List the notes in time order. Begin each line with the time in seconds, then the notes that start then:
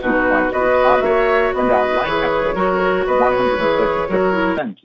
0.00 B2 D#4 F#4 B4
0.49 B3 F#4 B4 D#5
1.01 A#3 C#5 E5
1.53 B3 B4 D#5
2.05 E3 G#4 C#5
2.54 F#3 F#4 A#4
3.06 B3 B4 D#5
3.30 C#5
3.57 E3 G#4
4.08 F#3 F#4 A#4
4.32 E4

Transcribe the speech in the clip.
supervisory target, and our LICAT ratio of 137%